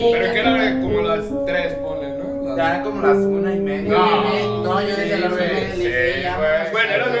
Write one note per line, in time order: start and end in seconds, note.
0.00 0.43 A#3
0.44 0.86 C4
0.87 1.30 G#3
1.30 3.01 C#4
3.01 3.85 G3
3.85 5.56 G#3